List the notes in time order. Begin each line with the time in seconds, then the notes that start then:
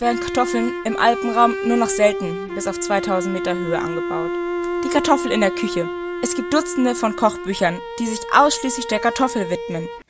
0.03 F4
0.86 G4
2.48 F4
7.50 A#4